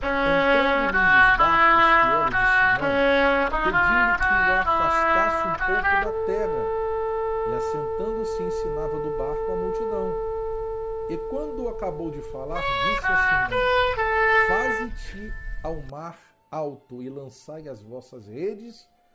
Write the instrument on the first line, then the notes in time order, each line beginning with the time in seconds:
oboe
0.02 C#4
0.92 F#4
1.37 E4
2.32 F#4
2.80 C#4
3.50 D#4
3.71 F4
4.19 F#4
4.65 E4
5.59 F#4
5.82 G4
6.04 A4
12.54 C#5
13.02 F#4
13.51 B4
13.96 A4